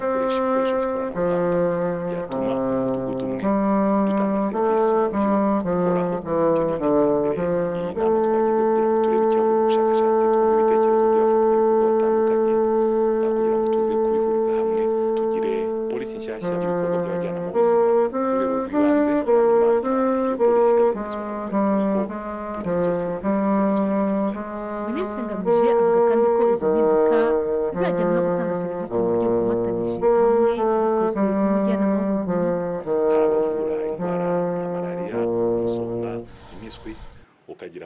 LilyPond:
\new Staff \with { instrumentName = "bassoon" } { \time 4/4 \tempo 4 = 53 c'4 f4 c4 g4 | a8 g8 f8 e8 d8 f8 a4~ | a1~ | a2~ a8 f4 ais8 |
c'8 d'8 ais8 c'8 ais8 gis8 g8 gis8 | f8 g4 gis4 ais4 dis8~ | dis8 f4 ais,4 ais8 a8 g8~ | g8 f8 dis4 f4 ais,4 | }